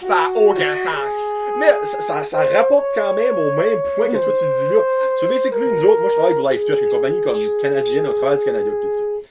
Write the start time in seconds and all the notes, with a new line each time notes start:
0.01 F#4
0.92 G#4
2.32 C5
2.76 C#5
4.14 C5
5.51 A#4
6.47 G#4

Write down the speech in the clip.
ça a aucun sens. Mais ça, ça, ça rapporte quand même au même point que toi, tu le dis là. So, basically, nous autres, moi, je travaille pour Life Touch, qui est une compagnie comme canadienne, au travail du Canada, pis tout ça.